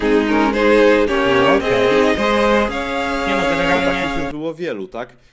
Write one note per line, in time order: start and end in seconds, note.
0.00 1.08 G#3
0.00 0.26 C4
0.00 0.52 D#4
0.00 0.26 G#4
0.27 0.55 C#4
0.27 0.52 A#4
0.52 1.07 D#4
0.52 1.06 G#4
0.52 1.07 C5
1.06 1.60 A#3
1.06 1.61 C#4
1.06 1.60 G4
1.06 1.60 C#5
1.60 2.14 C4
1.60 2.15 G#4
1.60 2.68 D#5
1.66 1.90 C4
1.90 2.17 D#4
2.15 2.67 G#3
2.15 4.31 G#4
2.15 2.69 C5
2.67 4.30 C#4
2.67 4.31 C#5
2.67 4.31 F5